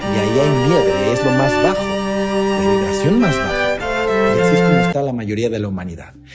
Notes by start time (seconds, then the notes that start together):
0.00 G3 G4 D5 A#5
0.27 A3
0.57 A#3
0.87 C4
1.13 D4 A5
1.44 F#4
1.74 G3 G4 A#5
3.18 C4 E5 G5
3.47 B3 D5
3.79 A3 A4 C5 F5
4.07 G3 E5
4.36 F3 F5